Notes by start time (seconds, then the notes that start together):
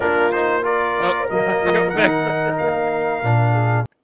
0.00 A#3 D4 F4 A#4
0.31 D#4 C5
0.62 F4 A#4 D5
1.29 F#3 A#3 D#5
1.62 F3
1.89 D#3 D#4 F#5
2.58 A#3 F5
3.23 A#2 D4
3.51 G#4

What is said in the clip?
I imagine. Oh, come back